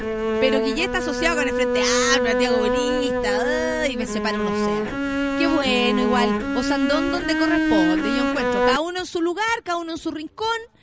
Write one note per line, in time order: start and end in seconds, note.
0.00 0.77 A3
0.77 4.07 B3
4.07 4.85 G#3
4.91 5.64 C#4
5.64 6.41 G#3
6.41 7.19 C#4
7.20 7.98 D#4
7.99 8.36 C#4
8.36 8.75 B3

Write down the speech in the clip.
Pero Guille está asociado con el Frente Amplio, Partido Comunista, y me separa un océano. Qué bueno, igual. Osandón donde corresponde, yo encuentro. Cada uno en su lugar, cada uno en su rincón,